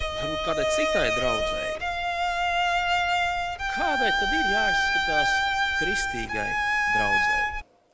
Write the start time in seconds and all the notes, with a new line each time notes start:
0.00 D#5
1.80 F5
3.58 G5
6.28 G#5